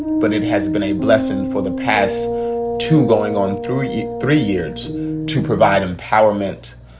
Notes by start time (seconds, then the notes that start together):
0.00 D#4
0.98 C4
1.93 A#3
4.85 D#3